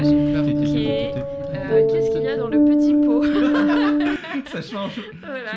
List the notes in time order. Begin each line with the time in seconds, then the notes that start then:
0.00 D4
0.84 C#4
1.68 A3
2.50 D4